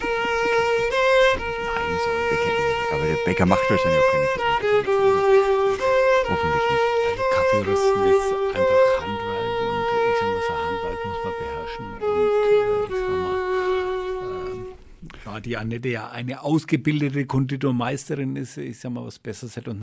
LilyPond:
\new Staff \with { instrumentName = "violin" } { \time 4/4 \tempo 4 = 130 ais'2 c''4 ais'4~ | ais'2.~ ais'8 c''8~ | c''4. ais'8 gis'8 g'4.~ | g'8 c''4 ais'2 c''8~ |
c''8 g'2 c''4 ais'8~ | ais'1~ | ais'2 gis'2 | fis'1 | }